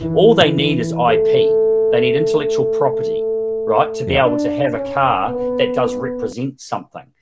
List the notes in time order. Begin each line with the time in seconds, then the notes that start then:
0.00 E3
1.05 A3
4.21 D4
4.74 C#4
5.26 B3